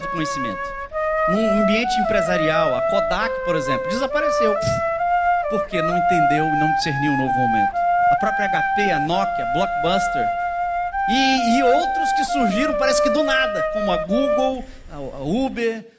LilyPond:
\new Staff \with { instrumentName = "flute" } { \time 4/4 \tempo 4 = 132 cis''2 dis''4 e''4 | fis''8 e''8 dis''4 e''4 c''4~ | c''4 d''4 e''4 f''4 | d''8 dis''8 f''4 g''4 gis''4 |
g''4 f''4 g''2 | f''1 | g''4 f''4 g''4 f''8 dis''8 | d''4 dis''2 d''4 | }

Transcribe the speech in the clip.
do conhecimento. Num ambiente empresarial, a Kodak, por exemplo, desapareceu. Porque não entendeu e não discerniu o um novo momento. A própria HP, a Nokia, Blockbuster, e, e, outros que surgiram, parece que do nada, como a Google, a, a Uber,